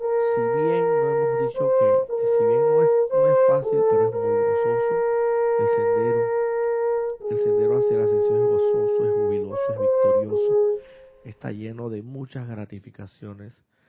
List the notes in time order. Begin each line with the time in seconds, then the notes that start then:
0.00 A#4
1.54 C5
2.09 A#4
3.10 C5
3.62 A4
4.12 A#4
7.20 G#4
9.49 C#5
9.76 C5
10.28 G#4